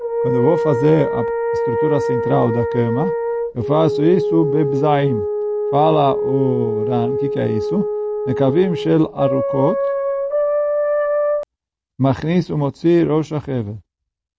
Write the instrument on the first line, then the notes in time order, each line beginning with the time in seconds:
horn
0.00 A#4
3.57 G#4
9.15 C#5
10.30 D5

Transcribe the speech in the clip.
quando eu vou fazer a estrutura central da cama, eu faço isso Bebzaim. Fala o Ran, o que, que é isso? Nekavim Shel Arukot, Machnis Umotzi Rosh Hachevet.